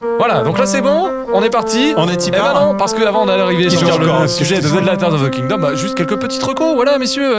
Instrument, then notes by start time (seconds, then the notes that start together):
bassoon
0.01 A#3
0.27 A3
0.50 G3
1.02 C4
1.26 A#3
1.56 A3
2.05 F3
2.56 G3
2.84 A3
3.10 B3
3.63 C4
4.10 F3
4.67 G3
5.18 C4